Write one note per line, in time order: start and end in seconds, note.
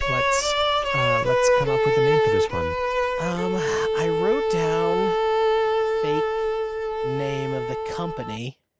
0.00 0.41 C#5
0.41 0.83 D5
0.83 1.24 C#5
1.24 1.65 B4
1.65 2.49 A4
2.49 3.33 B4
3.36 8.37 A4